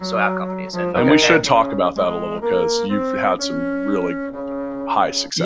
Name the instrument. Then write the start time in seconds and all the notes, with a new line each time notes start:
bassoon
0.00 F#3
0.72 F3
0.94 D#3
1.44 C#3
1.95 G#3
2.40 A#3
2.88 C4
3.37 C#4
4.32 C#3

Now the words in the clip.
So app companies and And we should and- talk about that a little because you've had some really high success.